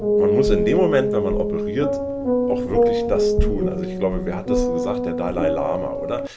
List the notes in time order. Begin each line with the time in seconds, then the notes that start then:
0.00 G#3
1.80 C#4
2.24 B3
2.73 A#3
3.11 G#3
3.58 F#3
4.47 B3
5.37 C#4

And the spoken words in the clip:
man muss in dem Moment, wenn man operiert, auch wirklich das tun. Also ich glaube, wer hat das gesagt? Der Dalai Lama, oder?